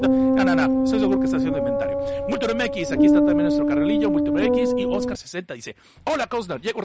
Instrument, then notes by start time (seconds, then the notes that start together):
tuba
0.00 C4
1.46 C#4
2.96 D4
4.41 B3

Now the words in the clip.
todo. No, no, no, estoy seguro que está haciendo inventario. Multum MX, aquí está también nuestro carnalillo, Multum MX y Oscar60 dice, hola Cosnar, llego